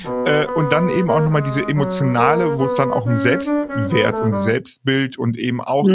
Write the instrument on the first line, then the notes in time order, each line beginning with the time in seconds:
bassoon
0.04 B2
0.45 B3
1.06 A#3
1.29 G#3
1.75 F#3
2.16 A#3
2.57 B3
3.05 C#4
3.44 D4
3.68 C#4
3.89 B3
4.10 A3
4.30 G3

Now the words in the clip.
Äh, und dann eben auch nochmal diese emotionale, wo es dann auch um Selbstwert und Selbstbild und eben auch mhm.